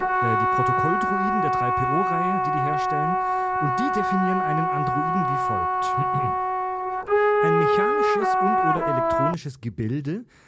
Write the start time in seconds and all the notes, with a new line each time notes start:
0.00 F#4
7.08 G#4
8.20 F#4
8.78 E4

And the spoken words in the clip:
äh, die Protokolldruiden der 3PO-Reihe, die die herstellen. Und die definieren einen Androiden wie folgt. Ein mechanisches und oder elektronisches Gebilde,